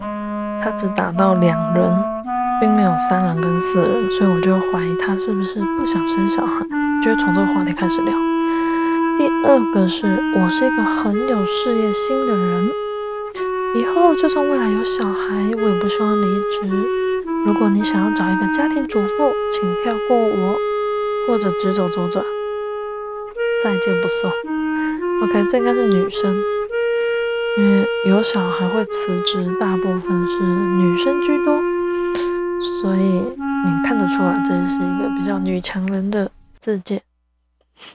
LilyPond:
\new Staff \with { instrumentName = "clarinet" } { \time 4/4 \tempo 4 = 54 gis4 a4 b4 fis'4~ | fis'4 e'4 d'4 e'4~ | e'4 dis'4 gis'2 | fis'2 gis'4 fis'8 e'8 |
dis'4 gis'2.~ | gis'4 ais'4 dis'8 f'8 g'8 gis'8 | ais'2 gis'8 fis'8 f'4~ | f'2 cis'2 | }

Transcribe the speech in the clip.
他只打到两人，并没有三人跟四人，所以我就怀疑他是不是不想生小孩，就会从这个话题开始聊。第二个是我是一个很有事业心的人，以后就算未来有小孩，我也不希望离职。如果你想要找一个家庭主妇，请跳过我，或者直走左转，再见不送。OK，这应该是女生。因为有小孩会辞职，大部分是女生居多，所以你看得出来，这是一个比较女强人的自荐。